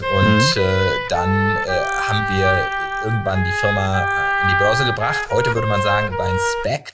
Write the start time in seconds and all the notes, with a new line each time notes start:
0.01 C5
0.55 B4
1.14 A4
1.67 G4
3.33 G#4
3.92 G4
4.98 G#4
5.29 A#4
5.55 C5
6.10 A#4